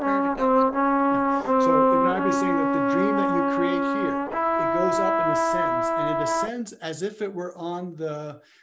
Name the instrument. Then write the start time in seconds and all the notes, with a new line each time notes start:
trombone
0.00 C#4
0.37 C4
0.72 C#4
1.45 C4
2.14 C#4
4.32 E4